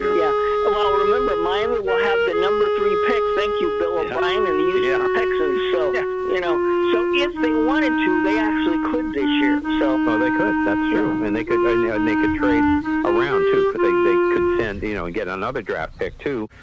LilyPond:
\new Staff \with { instrumentName = "clarinet" } { \time 4/4 \tempo 4 = 131 gis'1 | ais'4 gis'2.~ | gis'4 fis'2.~ | fis'2 f'2 |
dis'1 | d'4 dis'2.~ | dis'4 f'4 dis'4 d'4 | dis'8 f'8 g'4 f'2 | }